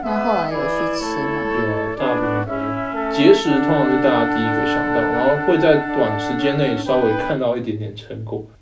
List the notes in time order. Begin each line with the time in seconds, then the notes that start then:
0.00 G#3 B3 B4 E5
0.48 E3 E4 G#4 D5
0.99 A3 A4 C#5
1.95 B3 D4 G#4 D5
2.21 F#4
2.44 C#4 E4 E5
2.92 A3 A4
3.43 D4 F#5
4.42 D3
5.86 D4
6.37 C#4
6.85 B3 B4 G5